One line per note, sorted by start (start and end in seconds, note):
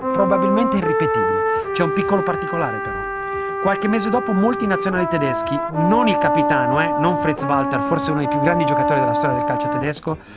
0.00 0.81 C4
0.81 1.63 A4
1.64 4.92 G4
4.94 5.73 E4
5.73 7.37 D4
7.39 8.21 C#4
8.21 9.86 D4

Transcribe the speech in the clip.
probabilmente irripetibile. C'è un piccolo particolare però. Qualche mese dopo molti nazionali tedeschi, non il capitano, eh, non Fritz Walter, forse uno dei più grandi giocatori della storia del calcio tedesco,